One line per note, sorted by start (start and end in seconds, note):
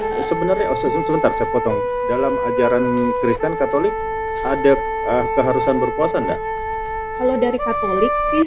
0.00 1.68 A4
1.68 3.37 B4
3.38 7.57 A4
7.57 8.42 D5